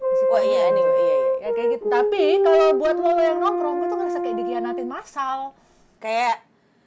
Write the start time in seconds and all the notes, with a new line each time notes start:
0.00 C5
1.44 A#4
1.81 G#4
2.14 G4
2.84 F4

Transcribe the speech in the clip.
Masih oh iya, anyway, iya, iya. iya. ya kayak gitu tapi kalau buat lo, lo yang nongkrong gue tuh ngerasa kayak dikhianatin masal Kayak